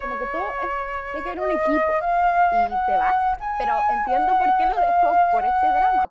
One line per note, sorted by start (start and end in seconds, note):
0.00 1.35 C#5
1.37 2.00 D#5
2.00 2.68 F5
2.68 3.36 F#5
3.40 4.06 G#5
4.06 4.73 F#5
4.74 5.39 F5
5.39 6.05 F#5